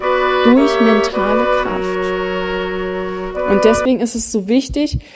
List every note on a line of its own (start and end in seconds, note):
0.00 0.54 B3
0.00 0.55 F#4
0.00 0.56 B4
0.00 0.55 D5
0.55 1.11 A#3
0.55 1.10 G4
0.55 1.11 C#5
0.55 1.10 E5
1.10 1.67 B3
1.10 3.85 F#4
1.10 1.66 B4
1.10 1.63 D5
1.63 3.33 F#3
1.63 3.33 A#4
1.63 3.30 C#5
3.33 3.85 B3
3.33 3.85 B4
3.33 3.85 D5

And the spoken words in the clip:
Durch mentale Kraft. Und deswegen ist es so wichtig,